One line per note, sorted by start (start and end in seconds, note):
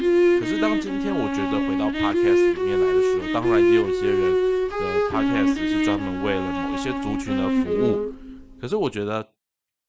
0.00 0.41 F4
0.41 0.83 D#4
0.87 1.93 C#4
1.93 2.12 D#4
2.12 2.55 F4
2.56 3.20 F#4
3.21 3.42 D#4
3.42 3.84 F4
3.84 4.69 F#4
4.70 5.12 G#4
5.12 5.55 C#4
5.56 5.97 D#4
5.97 7.25 C#4
7.26 7.65 C4
7.65 8.08 G#3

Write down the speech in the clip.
可是当今天我觉得回到 Podcast 里面来的时候，当然也有些人 的 Podcast 是专门为了某一些族群的服务，可是我觉得。